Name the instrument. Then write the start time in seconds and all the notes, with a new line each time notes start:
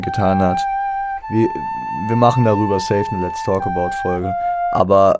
flute
0.00 G5
1.21 A5
3.58 G5
4.21 F5